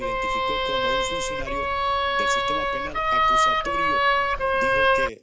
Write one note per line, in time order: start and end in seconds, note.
0.00 1.45 C5
1.45 2.89 C#5
2.94 3.64 D#5
3.64 4.36 C#5
4.39 5.09 C5